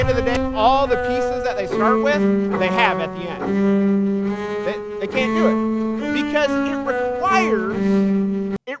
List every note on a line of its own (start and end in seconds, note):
0.01 0.85 C4
0.85 1.71 B3
1.73 2.10 A3
2.10 2.53 G3
2.56 3.41 F#3
3.45 4.28 G3
4.28 5.14 G#3
5.15 6.00 A3
6.00 6.42 D4
6.42 6.85 C#4
6.85 7.28 B3
7.29 7.72 A3
7.72 8.56 G3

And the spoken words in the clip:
end of the day, all the pieces that they start with, they have at the end. They, they can't do it because it requires it